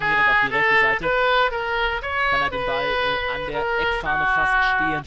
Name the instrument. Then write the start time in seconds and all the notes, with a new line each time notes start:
oboe
0.00 G#4
0.50 A4
1.02 B4
1.51 A#4
2.01 C#5
2.51 B4
3.53 A#4
4.04 F#4